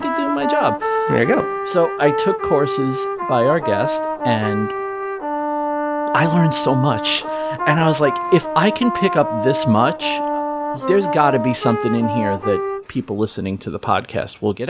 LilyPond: \new Staff \with { instrumentName = "trombone" } { \time 4/4 \tempo 4 = 150 e'4 d'4 a'4 g'4~ | g'4 a'4 g'2 | f'4 dis'4. d'8 g'4~ | g'4 d'2.~ |
d'2 dis'4 f'8 dis'8 | f'4 dis'4 f'4 dis'4~ | dis'4 d'2 c'8 d'8 | dis'4 gis'4 d'4 g'4 | }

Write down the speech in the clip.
to do my job. There you go. So I took courses by our guest and I learned so much. And I was like, if I can pick up this much, there's got to be something in here that people listening to the podcast will get